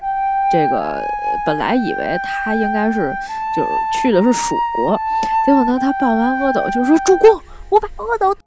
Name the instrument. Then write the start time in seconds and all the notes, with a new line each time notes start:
flute
0.00 G5
0.79 G#5
1.63 G5
3.27 A5
4.11 A#5
4.90 A5
5.75 G5